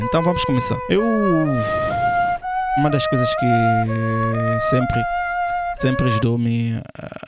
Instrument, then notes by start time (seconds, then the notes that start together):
flute
0.00 B4
0.96 C#5
1.44 D#5
1.90 F5
2.41 F#5
2.89 D#5
3.37 F5
3.87 C#5
4.33 D#5
4.80 F5
5.77 C#5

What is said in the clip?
Então vamos começar. Eu. Uma das coisas que sempre, sempre ajudou-me.